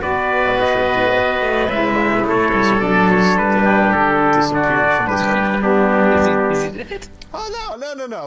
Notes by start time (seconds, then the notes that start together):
0.00 B3 F#4 B4 D5
0.59 D#5
1.40 A3
1.69 G#3 E4 E5
2.24 A3 A4 C#5
2.53 G3
2.77 F#3 D4 D5
3.09 C#5
3.37 G3 B4
3.63 G4
3.92 D3 A4
4.53 F#4 D5
5.06 G3 G4 B4
5.60 B3 D4 G4